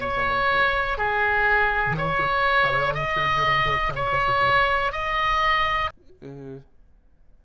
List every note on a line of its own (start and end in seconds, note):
0.00 0.97 C#5
0.97 1.95 G#4
1.97 2.94 C#5
2.94 3.92 D#5
3.95 4.92 C#5
4.92 5.90 D#5